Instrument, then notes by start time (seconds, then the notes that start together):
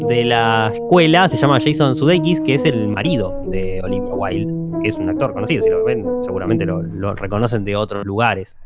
tuba
0.00 A#3
1.30 D#4
1.69 D#3
2.13 D#4
2.55 B3
3.03 C#4
3.44 F#3
3.86 B3
4.29 E3
4.72 E4
4.93 D#4
5.16 C#4
5.34 B3
5.58 A3
6.03 B3
6.43 E3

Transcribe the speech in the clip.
de la escuela, se llama Jason Sudeikis, que es el marido de Olivia Wilde, que es un actor conocido. Si lo ven, seguramente lo, lo reconocen de otros lugares.